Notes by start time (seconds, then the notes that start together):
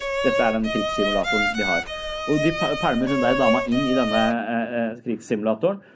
0.00 C#5
0.64 D#5
1.23 F5
1.54 F#5
1.86 D#5
3.06 C#5
3.71 D#5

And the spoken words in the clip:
Dette er den krigssimulatoren de har. Og de pælmer hun der dama inn i denne eh, eh, krigssimulatoren,